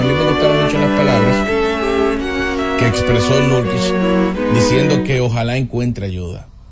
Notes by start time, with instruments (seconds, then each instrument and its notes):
0.00 cello B3, viola D4, violin F#4 D5
0.36 cello A3
0.72 cello G3, violin B4 E5
1.46 cello A3, viola C#4, violin A4
1.80 violin G4
2.19 cello A#3, violin F#4 F#5
2.57 violin E5
2.90 cello B3, viola B3, violin D5
3.63 cello F#3, viola A#3, violin C#5
3.99 violin E4
4.34 cello G#3, viola B3, violin D#4 B4
4.72 cello F#3, viola D#4